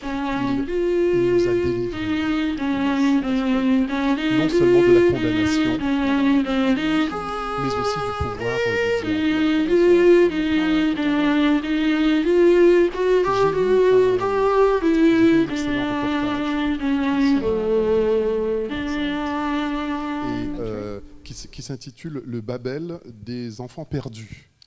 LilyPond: \new Staff \with { instrumentName = "viola" } { \time 4/4 \tempo 4 = 93 cis'4 f'2 dis'4 | cis'4 c'4 cis'8 dis'8 f'4 | dis'4 cis'4 c'8 dis'8 gis'4~ | gis'4 ais'4 dis'4 f'4 |
dis'4 d'4 dis'4 f'4 | fis'8 g'8 fis'4 g'4 e'4 | d'2 cis'4 a4~ | a4 d'2. | }